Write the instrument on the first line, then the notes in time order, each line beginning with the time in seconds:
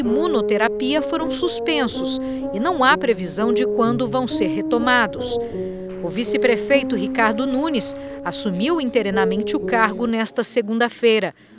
tuba
0.03 G#3
0.95 C#4
1.20 C4
1.41 A#3
1.94 C4
2.40 C#4
2.88 F#3
3.38 G#3
3.85 C#3
4.30 D#4
4.78 C#4
5.17 B3
5.28 A#3
5.52 F#3
6.24 G#3
6.71 C4
7.18 C#4
9.12 A3
9.35 G#3
9.61 F#3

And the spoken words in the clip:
imunoterapia foram suspensos e não há previsão de quando vão ser retomados. O vice-prefeito Ricardo Nunes assumiu interinamente o cargo nesta segunda-feira.